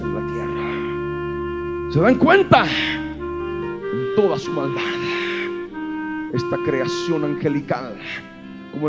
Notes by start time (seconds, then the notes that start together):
0.00 F4
2.51 D#4
3.17 F4
3.80 G4
4.42 F4
5.69 D#4
6.32 F4
7.43 D#4